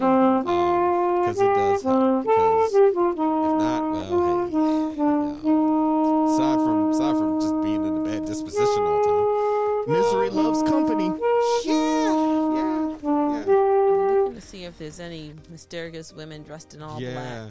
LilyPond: \new Staff \with { instrumentName = "saxophone" } { \time 4/4 \tempo 4 = 134 c'4 f'2 g'4 | c'4 a'4 g'8 f'8 dis'4~ | dis'4 f'4 dis'4 d'4 | dis'1~ |
dis'2. gis'4~ | gis'2 ais'4 dis'4~ | dis'4 ais'4 dis'2~ | dis'4 d'4 g'2 | }